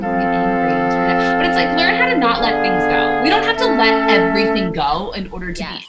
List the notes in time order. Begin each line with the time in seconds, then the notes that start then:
0.00 F3 C4 A4 F5
2.37 D3 B3 G#4
3.52 A3 C#4 A4 E5